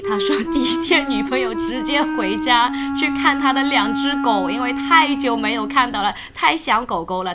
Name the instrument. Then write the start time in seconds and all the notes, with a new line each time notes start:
clarinet
0.00 G4
0.42 E4
0.86 C#4
1.28 F#4
1.51 E4
1.72 D#4
2.60 C#4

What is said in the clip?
他说第一天女朋友直接回家去看他的两只狗，因为太久没有看到了，太想狗狗了。